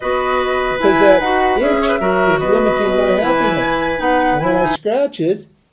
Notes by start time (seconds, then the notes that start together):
0.00 B3 F#4 B4 D#5
0.79 E4 G#5
1.19 D#4 F#4 F#5
1.59 C#4 G#4 E5
1.81 C#5
1.88 B4
2.00 F#3 F#4 A#4
2.38 B3 B4 D#5
2.82 B2
3.20 E3 E4 G#5
3.97 B3 D#4 F#5
4.37 E4 G#5
4.60 D#4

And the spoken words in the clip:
Because that itch is limiting my happiness. And when I scratch it,